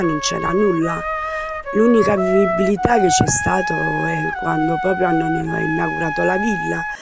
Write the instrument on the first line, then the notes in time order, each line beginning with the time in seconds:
flute
0.00 C#5
0.81 D#5
1.64 C#5
2.16 E5
2.76 F#5
3.25 G#5
4.34 F#5
5.45 G#5